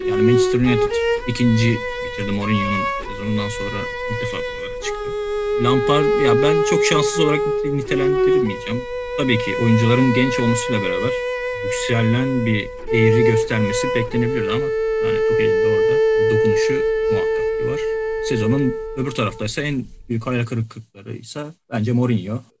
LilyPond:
\new Staff \with { instrumentName = "viola" } { \time 4/4 \tempo 4 = 99 fis'4 gis'8 ais'8 b'2 | cis''4 b'2. | gis'1~ | gis'4 fis'4 b'2~ |
b'1~ | b'4~ b'16 a'4 b'4 a'8.~ | a'1~ | a'1 | }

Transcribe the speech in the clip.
Yani Manchester United ikinci bitirdi Mourinho'nun sezonundan sonra ilk defa buralara çıktı. Lampard ya ben çok şanssız olarak nitelendirmeyeceğim. Tabii ki oyuncuların genç olmasıyla beraber yükselen bir eğri göstermesi beklenebilirdi ama yani Tuchel'in de orada bir dokunuşu muhakkak ki var. Sezonun öbür taraftaysa en büyük hayal kırıklıkları ise bence Mourinho.